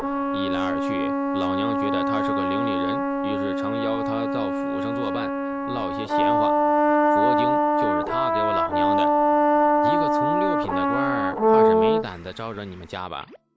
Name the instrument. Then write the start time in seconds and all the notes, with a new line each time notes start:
trombone
0.00 C#4
6.08 D4
8.08 E4
8.69 D4
10.70 C#4
11.38 A3